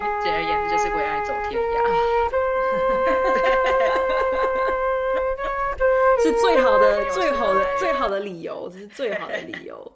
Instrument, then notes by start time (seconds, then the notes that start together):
flute
0.00 G#4
1.53 A#4
2.31 C5
5.37 C#5
5.79 C5
6.16 A#4
6.54 C5
6.95 C#5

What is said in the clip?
简而言之，就是为爱走天涯，是最好的、最好的、最好的理由，这是最好的理由。